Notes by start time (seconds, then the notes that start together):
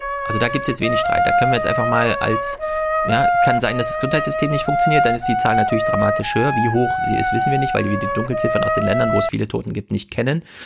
0.00 C#5
0.81 D#5
1.03 F5
1.54 D#5
2.04 C#5
2.58 D#5
3.08 F5
3.63 D#5
4.65 F5
5.20 F#5
5.68 D#5
6.22 G#5
6.73 F#5
7.76 C#5
8.30 D#5
8.81 E5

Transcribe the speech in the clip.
Also da gibt es jetzt wenig Streit. Da können wir jetzt einfach mal als ja, kann sein, dass das Gesundheitssystem nicht funktioniert, dann ist die Zahl natürlich dramatisch höher. Wie hoch sie ist, wissen wir nicht, weil wir die Dunkelziffern aus den Ländern, wo es viele Toten gibt, nicht kennen.